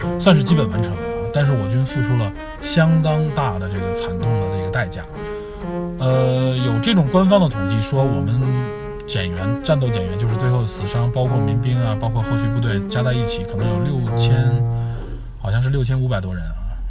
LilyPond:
\new Staff \with { instrumentName = "double bass" } { \time 4/4 \tempo 4 = 128 f8 g8 a8 f8 ais4 c'4 | d'4 dis'8 d'8 c'8 ais8 gis4 | ais4 dis2 gis4 | f4 ais8 c'8 cis'4 gis8 c'8 |
cis'4 cis4 gis2 | cis'8 c'8 ais8 gis8 fis4 gis4 | cis4 c'4 cis'4 g8 a8 | ais4 f4 ais,2 | }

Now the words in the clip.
算是基本完成啊。但是我军付出了相当大的这个惨痛的这个代价。呃，有这种官方的统计说，我们减员战斗减员，就是最后死伤，包括民兵啊，包括后续部队加在一起，可能有六千，好像是六千五百多人啊。